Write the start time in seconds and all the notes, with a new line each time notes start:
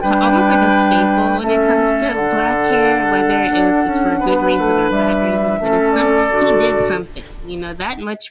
0.00 G3 D4 B4 G5
1.41 A3 C#4 A4 E5
2.11 D3 D4 F#5
3.50 D4
3.86 C#4
4.19 B3 B4
4.58 A3
4.90 G3 E5
5.59 A3 C#4 A4
5.91 D5
6.31 D3 F#4